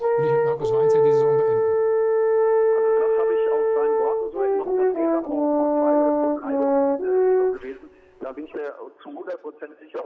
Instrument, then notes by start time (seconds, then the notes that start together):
horn
0.00 A#4
0.60 A4
4.35 G4
4.66 F#4
4.94 E4
5.26 D4
6.42 C#4
6.99 F#4